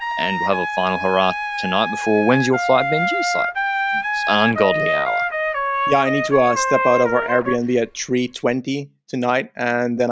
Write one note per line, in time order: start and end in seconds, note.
0.00 0.50 A#5
0.51 2.52 G#5
2.52 3.53 F5
3.54 4.03 G5
4.03 4.53 G#5
4.54 5.05 D#5
5.05 5.30 F5
5.31 5.53 D#5
5.53 6.04 C#5
6.04 6.29 D#5
6.30 6.55 C#5
6.55 7.05 C5
7.05 7.28 A#4
7.28 7.40 C5
7.44 7.57 C#5